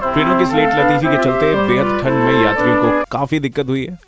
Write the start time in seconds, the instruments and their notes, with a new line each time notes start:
0.00 bassoon C3, clarinet C4, oboe E4, flute C5
0.48 bassoon A3, oboe A4, flute F5
0.75 bassoon B3, clarinet D4
1.01 bassoon C4, clarinet E4, oboe G4, flute E5
1.15 clarinet F4
1.26 clarinet G4, oboe C5
1.52 bassoon G3, flute D5
1.76 clarinet F4, oboe B4
2.02 bassoon A3, clarinet E4, oboe A4, flute C5
2.55 bassoon B3, clarinet D4, flute D5
2.82 oboe G#4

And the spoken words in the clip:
ट्रेनों की स्लेट लतीफी के चलते बेहद ठंड में यात्रियों को काफ़ी दिक्कत हुई है।